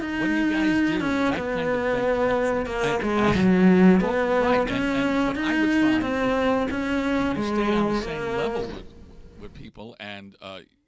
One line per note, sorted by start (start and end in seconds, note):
0.00 1.00 D#4
1.00 1.34 C#4
1.36 2.65 B3
2.65 2.99 A#3
3.02 3.34 G#3
3.34 4.00 F#3
4.00 4.67 B3
4.68 5.35 C#4
5.35 6.01 D#4
6.01 6.68 C4
6.70 7.35 C#4
7.35 8.02 G#3
8.02 8.68 A#3